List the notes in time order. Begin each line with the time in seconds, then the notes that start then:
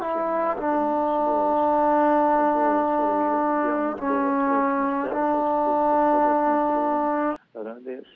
0.00 E4
0.57 D4
3.97 C#4
5.11 D4